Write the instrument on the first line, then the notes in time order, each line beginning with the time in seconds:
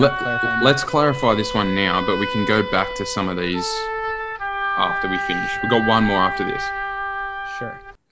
oboe
0.00 F#4
0.88 B4
3.53 A4
4.39 G4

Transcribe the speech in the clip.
let, to clarify? Now? Let's clarify this one now, but we can go back to some of these after we finish. Sure. We've got one more after this. Sure.